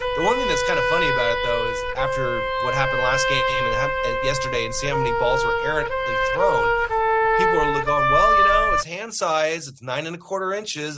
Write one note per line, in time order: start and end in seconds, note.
0.00 1.95 B4
1.97 4.91 C5
4.91 5.89 A#4
5.89 6.38 C5
6.38 6.87 A#4
6.89 7.85 A4
7.85 8.83 D5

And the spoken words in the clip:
The one thing that's kind of funny about it, though, is after what happened last game and, ha- and yesterday, and see how many balls were errantly thrown people are going, well, you know, it's hand size, it's nine and a quarter inches,